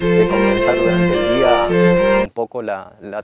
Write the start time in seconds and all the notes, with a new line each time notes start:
0.00 F3 F4 A4 C5
0.28 G3 A#4
0.54 A3 C5
0.85 F3
1.12 A#3 D5
1.43 A#4
1.67 F3 A4 C5
1.97 G3 A#4